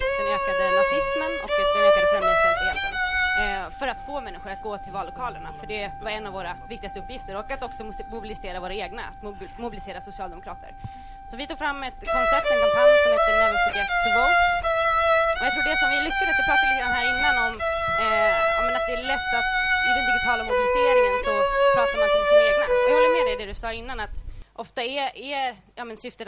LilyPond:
\new Staff \with { instrumentName = "violin" } { \time 4/4 \tempo 4 = 82 cis''2 d''4 e''8 fis''16 g''16 | fis''4 g''2.~ | g''1~ | g''1~ |
g''8 e''8 d''4 e''8 f''16 g''16 f''4 | e''4 fis''4 g''4 fis''4 | e''2 fis''2 | b'4 cis''4 d''4 b'4 | }